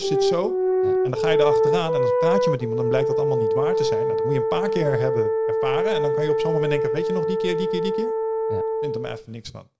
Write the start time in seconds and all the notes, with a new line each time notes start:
0.00 G4
0.38 F#4
1.13 A4
1.84 B4
2.59 A4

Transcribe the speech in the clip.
zit zo. Ja. En dan ga je er achteraan en dan praat je met iemand, dan blijkt dat allemaal niet waar te zijn. Nou, dat moet je een paar keer hebben ervaren. En dan kan je op zo'n moment denken, weet je nog die keer, die keer, die keer? Ja. Vindt er maar even niks van.